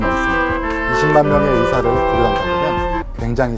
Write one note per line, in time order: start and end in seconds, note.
0.00 0.28 C4
0.00 0.89 E4
0.00 0.59 G4
0.00 1.20 C5
0.28 0.59 B3
0.61 1.22 A3
0.61 1.22 A4
0.89 1.19 F#4
1.20 1.50 G3
1.20 2.41 G4
1.20 1.83 B4
1.20 1.81 D5
1.50 1.81 F3
1.81 2.42 E3
1.81 3.02 C5
1.81 2.41 G5
2.41 3.02 F3
2.41 2.88 F4
2.41 3.02 A5
2.88 3.02 E4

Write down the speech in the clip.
넘습니다. 20만 명의 의사를 고려한다 그러면 굉장히